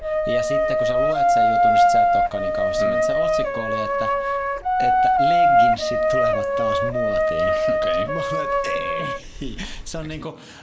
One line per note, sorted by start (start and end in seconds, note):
0.00 1.13 D#5
1.13 2.28 F5
2.30 3.44 D#5
3.44 4.59 C#5
4.62 5.17 F#5
5.17 5.75 F5
5.78 6.33 D#5
6.33 6.91 C#5
6.91 8.06 D#5
8.06 9.22 C#5